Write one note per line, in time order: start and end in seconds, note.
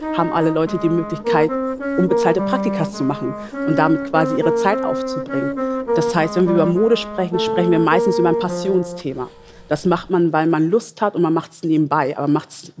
0.00 0.58 D#4
0.65 1.23 G#3
1.23 1.47 A#3
1.47 1.76 C4
1.79 2.08 C#4
2.08 2.36 A#3
2.36 2.91 G3
2.91 3.49 G#3
3.51 4.10 C#4
4.13 4.40 C4
4.40 4.68 A#3
4.68 5.26 C4
5.27 5.55 C#4
5.55 5.84 C4
5.86 6.14 A#3
6.14 6.43 G#3
6.45 6.73 G3
6.73 7.30 G#3
7.30 7.88 A3
7.88 8.46 A#3
8.46 9.04 F3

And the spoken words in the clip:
Haben alle Leute die Möglichkeit, unbezahlte Praktikas zu machen und damit quasi ihre Zeit aufzubringen. Das heißt, wenn wir über Mode sprechen, sprechen wir meistens über ein Passionsthema. Das macht man, weil man Lust hat und man macht es nebenbei, aber macht es